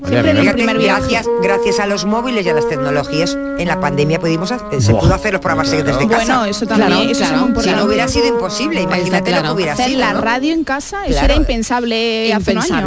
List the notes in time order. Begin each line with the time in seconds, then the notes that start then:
0.00 C#4
0.59 C4
1.23 A#3
1.82 G#3
2.43 A#3
2.72 C4
3.02 C#4
3.63 F#3
4.23 G#3
4.81 C#3
5.43 C#4
6.04 G#3
6.62 C#4
7.82 C4
8.13 A#3
8.44 G#3
8.72 F#3
9.31 G#3
9.92 C#3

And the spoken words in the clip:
Siempre en el primer viaje. Gracias, gracias a los móviles y a las tecnologías, en la pandemia pudimos hacer, se pudo hacer los programas claro. desde casa. Bueno, eso también, eso es muy importante. Si no hubiera sido imposible, imagínate lo que hubiera hacer sido. la radio en casa, eso era impensable, impensable hace un año.